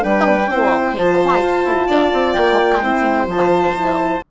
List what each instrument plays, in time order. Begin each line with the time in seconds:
0.00 bassoon G3, horn D4, violin B4, flute G5
0.49 bassoon C4, horn E4, violin C5
0.97 bassoon F3, horn F4, flute A5
1.41 bassoon F4
1.64 bassoon E4
1.87 bassoon D4, violin D5
2.12 bassoon C4
2.33 bassoon A#3, flute G5
2.81 bassoon C4, horn E4, violin C5
3.27 bassoon F3, horn F4, flute A5
3.75 horn E4